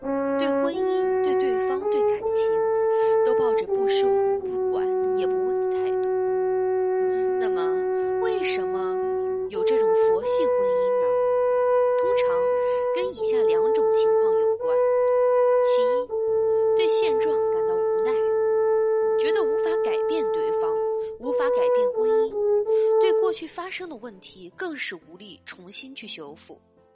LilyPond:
\new Staff \with { instrumentName = "horn" } { \time 4/4 \tempo 4 = 82 cis'4 fis'4. gis'8 a'4~ | a'4 g'4 fis'2~ | fis'1~ | fis'4 a'4 b'2~ |
b'2 a'2 | b'2 a'2~ | a'1~ | a'4 b'4 a'8 gis'8 a'4 | }